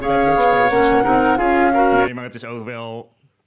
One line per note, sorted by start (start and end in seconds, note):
0.00 0.34 C#4
0.00 0.69 G#4
0.00 1.03 C#5
0.00 0.69 F5
0.35 0.69 B3
0.69 1.04 A#3
0.69 1.03 C#4
0.69 1.37 F#5
1.03 1.39 C4
1.03 1.36 D#4
1.03 1.37 A#4
1.36 2.07 C#4
1.36 1.71 F4
1.36 1.72 G#4
1.36 2.06 F5
1.73 2.08 F#4
1.73 2.07 A#4